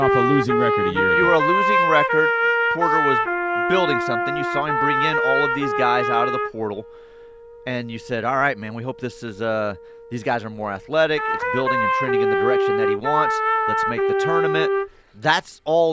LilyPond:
\new Staff \with { instrumentName = "trumpet" } { \time 4/4 \tempo 4 = 129 g'4 gis'4 ais'4 c''4~ | c''8 ais'4. a'4 f'4~ | f'2 a'4 ais'4 | gis'2 ais'2~ |
ais'1~ | ais'1 | a'8 b'8 c''4 g'2 | a'2 g'2 | }